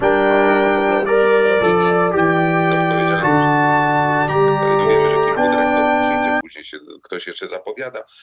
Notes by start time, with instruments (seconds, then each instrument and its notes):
0.00 tuba G3, trombone D4, horn A#4, trumpet G5
1.05 trombone A#4, trumpet D5, horn D5
1.61 tuba F3, trombone A4
2.11 tuba E3, trombone G4, trumpet G5
3.21 tuba D3, trombone F#4, trumpet A5
4.28 tuba G3, trombone G4, trumpet A#5
4.83 tuba A3
5.36 tuba B3, trombone D4, trumpet G5